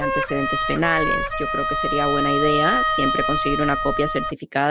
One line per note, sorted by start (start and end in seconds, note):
0.00 0.25 C5
0.27 0.78 D#5
0.81 1.29 C#5
1.29 4.33 D#5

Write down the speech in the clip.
antecedentes penales, yo creo que sería buena idea siempre conseguir una copia certificada